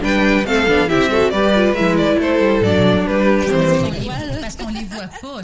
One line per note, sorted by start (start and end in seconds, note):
0.00 0.45 G3
0.00 0.43 D4
0.00 0.46 B4
0.00 0.45 G5
0.45 0.66 A3
0.45 0.67 C4
0.45 0.89 A4
0.45 0.89 F5
0.67 0.89 B3
0.67 0.88 D4
0.88 1.32 C4
0.88 1.10 E4
0.88 1.10 G4
0.88 1.30 E5
1.10 1.32 F#4
1.10 1.32 A4
1.30 1.72 G3
1.30 1.54 G4
1.30 2.18 B4
1.30 1.73 D5
1.55 1.76 F4
1.72 2.16 G#3
1.72 2.64 E4
1.72 1.96 E5
1.97 2.19 D5
2.18 2.39 A3
2.18 3.05 A4
2.18 2.63 C5
2.39 2.61 G3
2.63 3.07 F#3
2.63 3.47 D4
2.63 3.06 D5
3.06 3.50 G3
3.06 3.94 G4
3.06 3.50 B4
3.47 3.95 E3
3.47 3.91 C4
3.47 3.93 C5